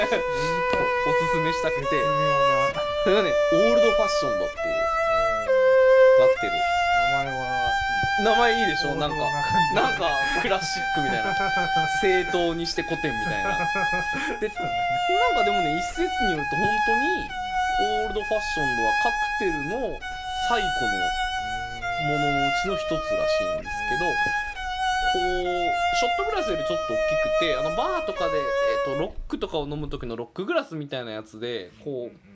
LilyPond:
\new Staff \with { instrumentName = "violin" } { \time 4/4 \tempo 4 = 66 b'2 cis''4 d''4~ | d''4 e''4 c''4 f''4 | g''2 a''8. g''16 gis''8 g''8~ | g''2 gis''2 |
f''4. fis''8 gis''4 fis''4 | gis''2 fis''2 | f''4 dis''4 gis''4 fis''4 | f''4 dis''2 cis''4 | }